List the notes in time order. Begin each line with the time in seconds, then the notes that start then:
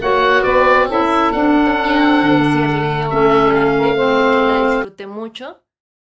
0.00 A#3 F#4 C#5 F#5
0.43 B3 B4 D5
0.88 C#4 E4 A4 E5
1.32 D4 F#5
2.21 D3
3.10 A3 C#4 E5
3.54 F5
3.77 A#4
3.96 C4 C5